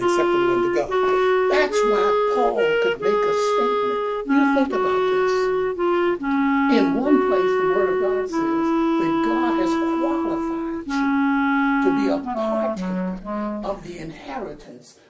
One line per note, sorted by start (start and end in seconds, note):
0.00 0.83 F4
0.88 1.68 F#4
1.68 2.53 G#4
2.54 2.97 A#4
2.99 4.25 G#4
4.25 4.67 C#4
4.68 5.75 F#4
5.75 6.17 F4
6.18 7.02 C#4
7.02 8.28 F#4
8.28 10.84 E4
10.85 12.23 C#4
12.23 12.33 B3
12.33 12.75 A3
12.75 13.17 F#3
13.22 13.64 G#3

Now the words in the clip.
acceptable unto God. That's why Paul could make a statement. You think about this. In one place, the Word of God says that God has qualified you to be a partaker of the inheritance